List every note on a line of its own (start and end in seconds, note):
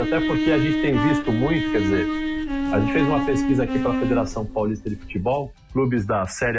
0.00 0.92 D#4
0.92 1.23 D4
1.25 2.47 D#4
2.47 3.66 C#4
3.66 4.27 C4